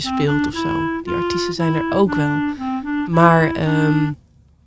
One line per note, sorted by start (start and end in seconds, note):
0.03 0.26 C4
0.26 0.52 D4
0.52 1.04 E4
1.04 1.55 F4
1.56 2.05 E4
2.05 2.57 D4
2.57 2.82 C4
2.82 3.08 D4
3.10 3.62 E4
3.62 4.14 D4